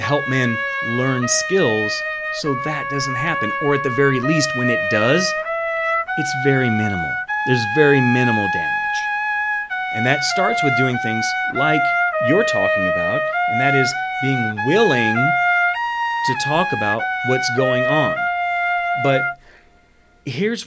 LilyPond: \new Staff \with { instrumentName = "trumpet" } { \time 4/4 \tempo 4 = 99 cis''2 dis''2 | cis''2. dis''4~ | dis''4 e''4 fis''2 | gis''1 |
fis''4 f''4 fis''4 f''4 | dis''2 f''4 fis''4 | gis''4 f''4 ais''4 gis''4 | fis''4 dis''4 f''2 | }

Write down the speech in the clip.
help men learn skills so that doesn't happen. Or at the very least, when it does, it's very minimal. There's very minimal damage. And that starts with doing things like you're talking about, and that is being willing to talk about what's going on. But here's